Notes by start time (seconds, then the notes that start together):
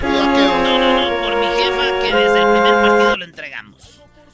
0.02 C#4 F4 G#4 C#5
0.50 C4
1.02 A#3 A#4
1.58 F#4
2.08 G#3 G#4 C5 F5